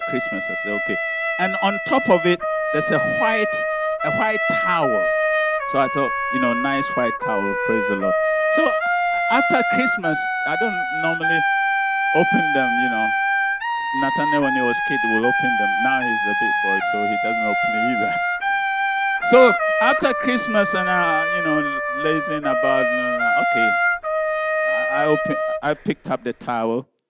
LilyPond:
\new Staff \with { instrumentName = "trumpet" } { \time 4/4 \tempo 4 = 75 e''2. dis''4~ | dis''4 e''4 dis''4 cis''4~ | cis''4 b'4 dis''4 f''4~ | f''8 fis''4. g''2~ |
g''4 ais''4 gis''4 g''4 | gis''4 f''2 g''4 | f''8 dis''8 d''2. | dis''4 f''4 dis''2 | }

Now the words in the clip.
Christmas. I said, Okay. And on top of it, there's a white, a white towel. So I thought, you know, nice white towel. Praise the Lord. So after Christmas, I don't normally open them, you know. Nathaniel, when he was kid, will open them. Now he's a big boy, so he doesn't open it either. So after Christmas and uh, you know lazing about, okay, I I, open, I picked up the towel.